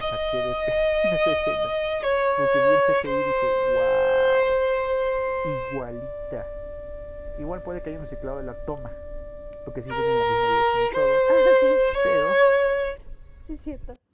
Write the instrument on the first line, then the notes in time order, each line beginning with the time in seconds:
violin
0.00 D#5
2.02 C#5
3.05 C5
5.83 D5
9.89 A#4
10.93 C5
11.94 C#5